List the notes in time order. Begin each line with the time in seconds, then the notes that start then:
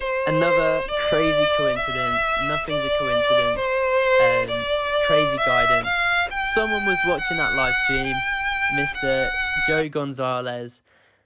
0.00 C5
0.88 D5
1.76 E5
2.69 D5
3.56 C5
4.48 D5
5.37 E5
5.83 F5
6.30 G5
7.17 F#5
8.04 G5
8.94 F#5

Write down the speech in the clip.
another crazy coincidence. Nothing's a coincidence. Um, crazy guidance someone was watching that live stream, Mr. Joe Gonzalez.